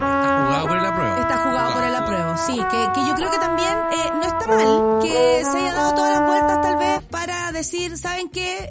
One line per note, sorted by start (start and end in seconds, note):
0.00 0.63 C#4
0.65 2.56 E4
2.57 3.21 F#4
3.22 4.45 E4
4.45 5.09 A3
5.11 5.40 B3
5.40 5.72 C#4
5.75 7.00 D4